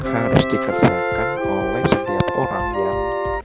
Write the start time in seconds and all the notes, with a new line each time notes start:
0.00 C4 G4 C5 E5
0.69 F4 A4 F5
1.36 E4 G4 G5
2.05 F4 A5
2.73 G4 D5 A#5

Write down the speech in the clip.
harus dikerjakan oleh setiap orang yang